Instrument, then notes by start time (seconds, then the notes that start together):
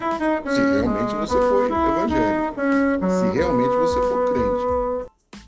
bassoon
0.00 E4
0.19 D#4
0.44 C#4
0.85 G#3
1.28 B3
1.69 E4
2.09 D#4
2.56 C#4
3.00 F#3
3.35 B3